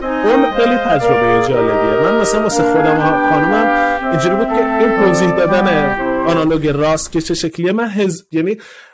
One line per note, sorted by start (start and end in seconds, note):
0.00 0.25 C4
0.00 0.51 D#4
0.00 0.99 D#5
0.00 0.28 G#5
0.28 0.49 A#3
0.28 0.53 G5
0.49 0.99 G#3
0.49 1.00 C5
0.49 1.52 F5
0.99 1.49 A#3
0.99 1.25 A#4
0.99 1.49 D5
1.25 1.50 G#4
1.49 2.49 D#3
1.49 2.49 G4
1.49 2.73 A#4
1.49 2.50 D#5
2.49 2.99 A#3
2.49 3.97 D4
2.49 2.99 F5
2.75 2.99 G#4
2.99 3.98 B3
2.99 4.48 G4
2.99 3.49 G5
3.49 3.99 F5
3.97 5.46 C4
3.97 4.49 C4
3.97 4.96 E5
4.48 4.95 A3
4.48 5.47 A4
4.95 5.44 F3
4.95 5.95 D5
5.46 5.96 G3
5.46 5.95 B3
5.46 6.46 G4
5.96 6.46 C3
5.96 6.45 E4
5.96 6.47 C5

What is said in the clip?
اون خیلی تجربه جالبیه. من مثلا واسه خودم و خانومم اینجوری بود که این توضیح دادن آنالوگ راست که چه شکلیه من حزب یعنی